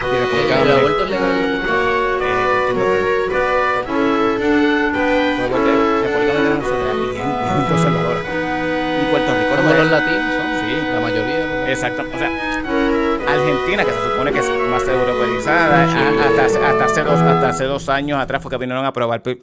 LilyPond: <<
  \new Staff \with { instrumentName = "oboe" } { \time 4/4 \tempo 4 = 109 dis''4 e''4 fis''2 | d''4 cis''4 d''4 e''4 | fis''4 g''4 e''4 fis''4 | dis''4 e''2 fis''4~ |
fis''1~ | fis''2 gis''4 fis''8 e''8 | dis''4 e''4 fis''8 e''8 dis''4 | e''4 cis''4 d''4 e''4 | }
  \new Staff \with { instrumentName = "viola" } { \time 4/4 b'2 ais'4 cis''4 | b'4 ais'4 b'4 a'4~ | a'4 b'4 a'2 | b'1~ |
b'1~ | b'2. ais'4 | b'2 cis''4 b'4~ | b'4 a'2 gis'4 | }
  \new Staff \with { instrumentName = "clarinet" } { \time 4/4 fis'4 gis'4 cis'4 fis'4~ | fis'2. e'4 | d'2 e'4 d'8 e'8 | fis'4 b4 gis'4 dis'4~ |
dis'1~ | dis'2 e'8 dis'8 e'4 | fis'4 gis'4 fis'2 | e'2 a4 b4 | }
  \new Staff \with { instrumentName = "double bass" } { \time 4/4 b8 ais8 gis4 fis4 ais4 | b4 fis4 b4 cis'4 | d'4 b4 cis'4 d'8 cis'8 | b8 a8 gis8 fis8 e4 b4~ |
b1~ | b2 e'8 dis'8 cis'4 | b4 gis4 ais4 b8 a8 | gis8 e8 a8 gis8 fis4 e4 | }
>>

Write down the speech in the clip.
Y República ¿El, el Dominicana. aborto es legal en Dominicana? Eh, yo entiendo que no. Pues búscate eso. Pues República Dominicana es una sociedad bien, bien conservadora. Y Puerto Rico Como los latinos son. Sí. La mayoría de los latinos. Exacto. O sea, Argentina, que se supone que es más europeizada, hasta, hace- hasta, hace dos, hasta hace dos años atrás fue que vinieron a aprobar